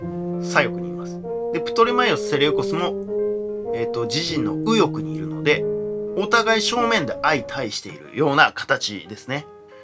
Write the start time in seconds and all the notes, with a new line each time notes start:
0.00 F3
1.23 A#3
1.84 G#3
2.45 G3
3.06 G#3
3.65 A#3
4.29 D#3
5.51 G#3
6.75 C#4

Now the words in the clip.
左翼にいます。で、プトレマイオス・セレウコスも、えっ、ー、と、自陣の右翼にいるので、お互い正面で相対しているような形ですね。